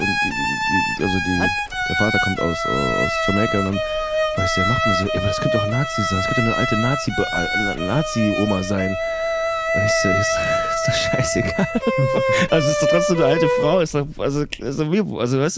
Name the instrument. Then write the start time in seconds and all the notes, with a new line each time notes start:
violin
0.00 G#5
0.31 A5
1.00 G#5
1.71 F#5
2.36 E5
3.72 D#5
4.36 E5
5.06 D#5
5.71 E5
7.09 F#5
7.77 D#5
8.77 E5
11.81 C5
12.49 D5
13.14 B4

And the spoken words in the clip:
Und die, die, die also die, What? der Vater kommt aus aus Jamaika und dann weißt du, der macht mir so, ja, aber das könnte doch ein Nazi sein, das könnte eine alte Nazi Nazi-Oma sein. Und ich so, ist, ist doch scheißegal. Also ist doch trotzdem eine alte Frau, ist doch, also, ist doch mir, also weißt